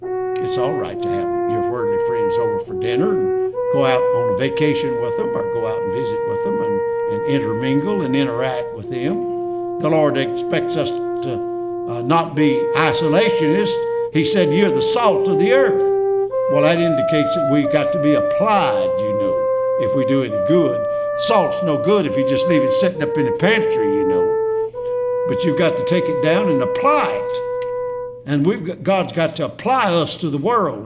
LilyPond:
\new Staff \with { instrumentName = "horn" } { \time 4/4 \tempo 4 = 68 fis'4 f'4 ais'4 fis'4 | b'4 ais'2.~ | ais'2 f'2~ | f'2 ais'2 |
a'4 g'4. c''8 e''4 | d''4 c''2 d''4~ | d''4 c''4 ais'8 a'4. | b'1 | }